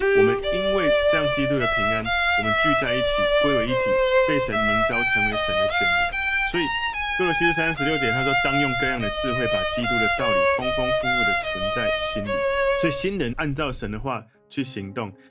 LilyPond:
\new Staff \with { instrumentName = "violin" } { \time 4/4 \tempo 4 = 147 g'4 d''2. | e''4 f''4 e''4 d''4~ | d''4 c''2 e''4 | g''4 dis''4 f''4 g''4 |
ais''4 gis''2 f''4~ | f''2 dis''2 | f''4 cis''4 dis''4 f''4 | dis''2 cis''2 | }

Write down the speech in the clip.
我们因为这样基督的平安，我们聚在一起归为一体，被神蒙召成为神的选民。所以哥罗西书三十六节他说：“当用各样的智慧，把基督的道理丰丰富富的存在心里。”所以新人按照神的话去行动，